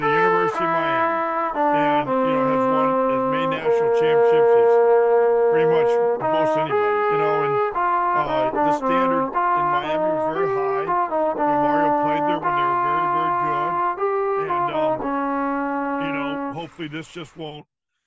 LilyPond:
\new Staff \with { instrumentName = "trombone" } { \time 4/4 \tempo 4 = 116 a'4 e'2 d'4 | c'2. ais4~ | ais1 | dis'4 gis'2 f'4 |
dis'8 d'8 c'4 f'4 dis'4 | g'4 f'8 dis'8 d'2 | f'2. g'4 | f'8 dis'8 cis'2. | }